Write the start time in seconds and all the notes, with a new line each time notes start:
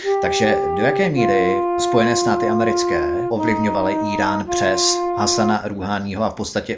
0.00 G4
1.11 F4
3.33 D#4
4.43 F4